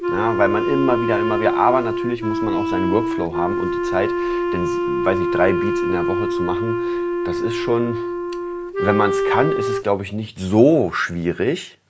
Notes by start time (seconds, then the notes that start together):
0.00 F4
2.18 E4
3.29 F4
8.73 G4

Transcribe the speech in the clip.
Ja, weil man immer wieder, immer wieder, aber natürlich muss man auch seinen Workflow haben und die Zeit, denn, weiß nicht, drei Beats in der Woche zu machen, das ist schon, wenn man es kann, ist es, glaube ich, nicht so schwierig.